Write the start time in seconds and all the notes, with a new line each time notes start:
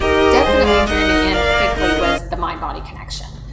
0.00 D#4 G4 A#4 D#5
0.42 G#3 G#4 C5
0.65 D5 F5
0.86 D#4 A#4 D#5 F#5
1.32 A#3 D5 F5
1.76 D#4 D#5 F#5
1.99 C#4 F5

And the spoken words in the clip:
definitely drew me in quickly was the mind body connection